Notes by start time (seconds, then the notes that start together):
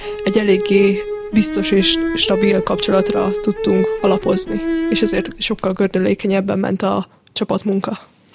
0.00 G#4
1.32 D#4
1.79 E4
2.22 A4
2.67 G#4
3.55 A4
3.99 G#4
4.22 F#4
4.46 E4